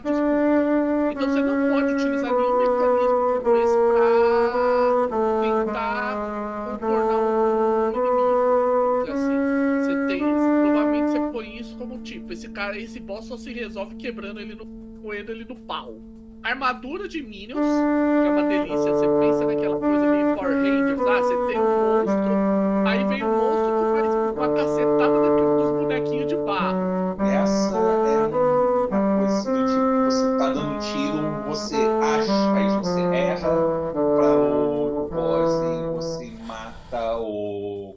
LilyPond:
\new Staff \with { instrumentName = "bassoon" } { \time 4/4 \tempo 4 = 53 d'4 cis'4 b4 ais4 | b8 a8 gis4 a4 b4 | cis'4 d'4 a2~ | a2.~ a8 d'8~ |
d'8 d4 d'8 cis'8 b8 a8 g8~ | g8 a4 d2 fis8 | g8 a8 b8 g8 c'4 gis4 | a8 g8 f8 e8 d4 e4 | }